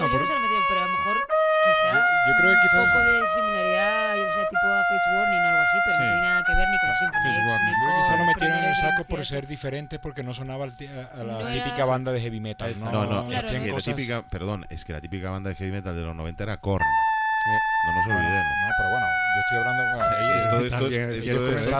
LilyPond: \new Staff \with { instrumentName = "trumpet" } { \time 4/4 \tempo 4 = 93 cis''2 dis''4 f''4~ | f''4 dis''2 f''4~ | f''2 fis''4 gis''4 | a''4 g''4 fis''2~ |
fis''1~ | fis''1~ | fis''2 a''2 | gis''4 fis''2 e''4 | }